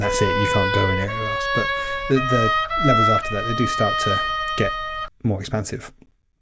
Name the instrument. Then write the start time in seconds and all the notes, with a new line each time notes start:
oboe
0.01 B4
1.07 C#5
2.14 D#5
2.69 E5
3.21 D#5